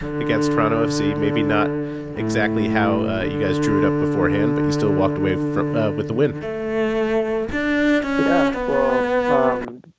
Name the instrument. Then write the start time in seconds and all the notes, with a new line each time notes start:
cello
0.00 D3
2.16 A2
3.20 D3
6.41 A3
7.51 D4
8.02 C#4
8.53 B3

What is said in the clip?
against Toronto FC. Maybe not exactly how uh, you guys drew it up beforehand, but you still walked away from, uh, with the win. Yeah, well, um,